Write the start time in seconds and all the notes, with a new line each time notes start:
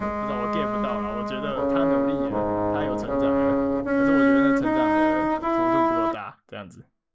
0.00 G#3
1.55 C#3
2.29 G#2
3.06 C#3
3.84 C#4
4.63 D#4
5.42 E4